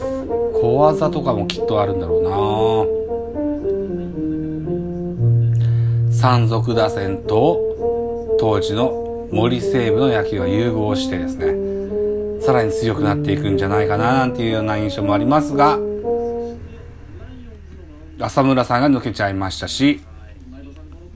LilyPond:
\new Staff \with { instrumentName = "tuba" } { \time 4/4 \tempo 4 = 116 c'8 ais8 a8 g8 f4 ais4 | a8 g8 a4 ais8 d'8 g8 f8 | dis4 f4 ais,2~ | ais,4 ais4 a4 ais4 |
a4 ais4 f8 g8 a4 | b4 c'4 g4 gis4 | a4 d4 g8 a8 b4 | cis'4 d'4 gis4 ais4 | }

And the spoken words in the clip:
小技とかもきっとあるんだろうな山賊打線と当時の森西部の野球が融合してですね、さらに強くなっていくんじゃないかななんていうような印象もありますが、浅村さんが抜けちゃいましたし、